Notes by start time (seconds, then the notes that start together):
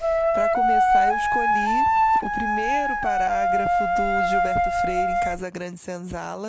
0.00 E5
0.54 F#5
1.10 G#5
1.65 A5
2.21 G#5
3.03 F#5
3.28 F5